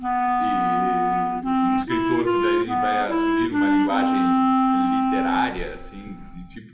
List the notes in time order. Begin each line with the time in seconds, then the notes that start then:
0.00 B3
1.42 C4
1.86 E4
2.23 F4
2.65 B3
3.08 E4
3.50 D4
3.89 C4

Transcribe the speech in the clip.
E um escritor que daí vai assumir uma linguagem literária, assim, de tipo